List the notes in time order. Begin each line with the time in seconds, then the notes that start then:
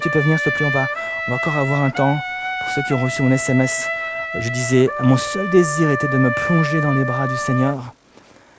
0.00 D5
0.95 E5
1.94 F#5
2.90 E5
4.86 D5